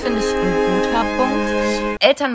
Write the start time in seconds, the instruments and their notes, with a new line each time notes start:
0.00 cello C4, viola D#4, violin G#4 G#5
0.98 cello G#3, violin C5